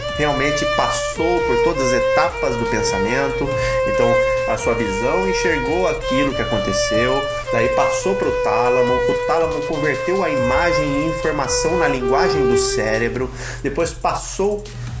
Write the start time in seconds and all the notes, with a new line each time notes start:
0.00 D5
1.15 A#4
1.73 C5
2.31 A#4
3.44 C5
4.57 A#4
6.01 C5
6.30 D5
7.45 C5
8.01 B4
9.72 C5
11.44 B4
11.99 G4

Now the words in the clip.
realmente passou por todas as etapas do pensamento. Então, a sua visão enxergou aquilo que aconteceu, daí passou para o tálamo, o tálamo converteu a imagem em informação na linguagem do cérebro, depois passou